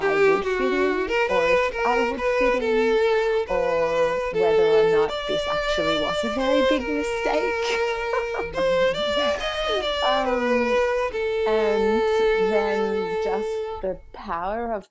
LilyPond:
\new Staff \with { instrumentName = "violin" } { \time 4/4 \tempo 4 = 139 g'4 fis'4. ais'8 b'4 | ais'4 b'4 a'2 | b'2 a'4.~ a'16 d''16~ | d''2~ d''8. c''4 ais'16~ |
ais'2.~ ais'8. c''16~ | c''8. d''4 dis''4 d''4 b'16~ | b'4.~ b'16 a'2~ a'16~ | a'1 | }